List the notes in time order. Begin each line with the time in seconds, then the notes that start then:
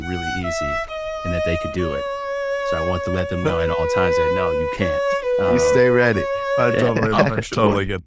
0.00 F#5
0.43 E5
0.88 D#5
1.77 C#5
3.47 B4
4.79 C#5
5.23 B4
6.12 C#5